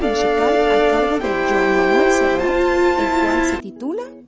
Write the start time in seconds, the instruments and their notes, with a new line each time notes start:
0.00 cello D4, viola A4, violin D5 F5
1.19 cello E4, viola G4, violin C5 G5
2.39 cello F4, viola F4, violin A5
2.97 viola E4